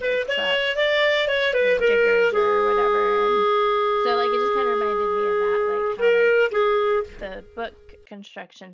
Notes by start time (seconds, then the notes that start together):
0.00 B4
0.28 C#5
0.76 D5
1.28 C#5
1.53 B4
1.80 A#4
2.32 G#4
5.98 A#4
6.51 G#4